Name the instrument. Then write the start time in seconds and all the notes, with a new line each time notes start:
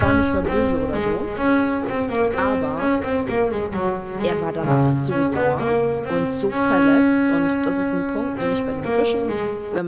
double bass
0.00 C#4
0.48 C4
0.93 G#3
1.37 C#4
1.88 C4
2.09 A#3
2.33 C4
2.78 C#4
3.03 C4
3.29 A#3
3.51 G#3
3.73 F#3
4.18 G#3
4.64 C#3
5.09 C#4
5.35 B3
5.58 A#3
6.04 C4
6.50 C#4
8.36 C4
8.84 A#3
9.28 G#3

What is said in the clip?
war nicht mal böse oder so, aber er war danach so sauer und so verletzt. Und das ist ein Punkt, nämlich bei den Fischen, wenn